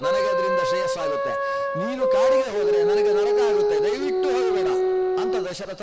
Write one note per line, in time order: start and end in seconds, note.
0.01 0.97 C5
0.97 1.97 C#5
1.97 2.47 C5
2.52 3.98 G#4
3.98 5.46 F#4